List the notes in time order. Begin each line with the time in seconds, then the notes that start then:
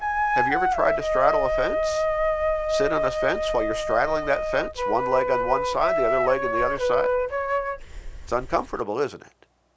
0.00 G#5
0.50 F#5
0.73 E5
0.99 D#5
4.75 B4
5.78 E5
6.27 C#5
6.78 B4
7.29 C#5